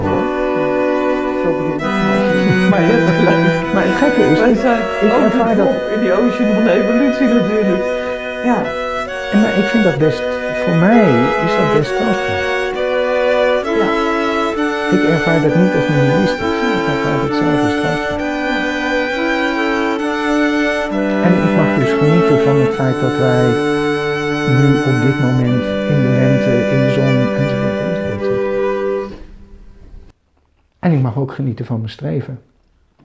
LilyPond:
<<
  \new Staff \with { instrumentName = "violin" } { \time 4/4 \tempo 4 = 66 b'2 e''8 fis''8 g''4 | fis''4 e''4 dis''2~ | dis''4. e''8 fis''4 dis''4 | e''4 fis''4 d''4 e''4 |
fis''4 g''2 fis''4 | g''2 fis''4 e''4~ | e''4 fis''2. | d''2. b'4 | }
  \new Staff \with { instrumentName = "clarinet" } { \time 4/4 fis'2 b'2~ | b'4 cis''4 b'2~ | b'2 cis''4 b'4~ | b'4 cis''4 b'4 a'4~ |
a'4 b'4 a'2 | b'4. a'4. b'4 | a'1 | b'2. g'4 | }
  \new Staff \with { instrumentName = "saxophone" } { \time 4/4 d'2 b4 e'4~ | e'8 dis'8 fis'2.~ | fis'1 | gis'4 fis'2 e'4 |
d'2 e'4 d'4~ | d'4 e'4 d'2 | cis'4 d'2.~ | d'1 | }
  \new Staff \with { instrumentName = "cello" } { \time 4/4 b2 g8 fis8 e4 | b4 ais4 b2~ | b2 ais4 b4 | ais8 gis8 ais4 b4 cis'4 |
d'4 b4 cis'4 d'4 | b4 cis'4 d'4 g4 | a4 d2. | g1 | }
>>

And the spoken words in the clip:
hoor. Ja. Zo bedoelde ik hem ook niet. maar je hebt gelijk. Maar het gekke is, Wij ik, zijn ik ook ervaar dat- in die ocean van de evolutie natuurlijk. Ja, en maar ik vind dat best, voor mij is dat best troostrijk. ja, Ik ervaar dat niet als nihilistisch. Nee. Ik ervaar dat zelf als troostrijk. ja. En ik mag dus genieten van het feit dat wij nu op dit moment in de lente, in de zon enzovoort enzovoort zitten. En ik mag ook genieten van mijn streven.